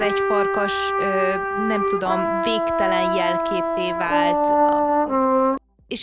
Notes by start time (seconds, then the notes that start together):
0.00 G4
2.07 E4
4.09 D4
5.08 C4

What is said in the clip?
egy farkas, nem tudom, végtelen jelképé vált, és